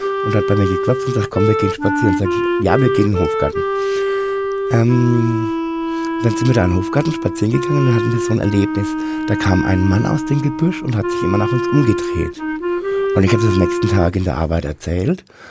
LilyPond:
\new Staff \with { instrumentName = "clarinet" } { \time 4/4 \tempo 4 = 136 g'2. a'4 | d'4 f'4 g'4 a'4 | g'2. e'4~ | e'1~ |
e'4 f'2 dis'4~ | dis'1~ | dis'4 f'2. | dis'8 f'8 g'4 f'2 | }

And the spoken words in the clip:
und hat bei mir geklopft und sagt, komm, wir gehen spazieren. Sag ich, ja, wir gehen in den Hofgarten. Ähm, dann sind wir da in den Hofgarten spazieren gegangen und hatten wir so ein Erlebnis. Da kam ein Mann aus dem Gebüsch und hat sich immer nach uns umgedreht. Und ich habe das am nächsten Tag in der Arbeit erzählt